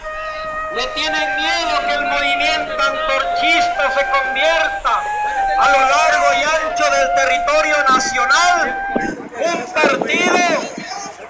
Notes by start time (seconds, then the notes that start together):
0.02 D#5
1.05 G5
1.60 F5
2.67 D#5
3.21 F5
3.73 G5
4.86 G#5
5.36 G5
5.89 F5
6.44 D#5
6.69 F5
7.51 G5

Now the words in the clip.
Le tienen miedo que el movimiento antorchista se convierta a lo largo y ancho del territorio nacional un partido